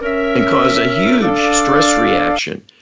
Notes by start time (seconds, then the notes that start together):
0.00 C#4 A#4 E5
1.19 D4 A4 D5 F5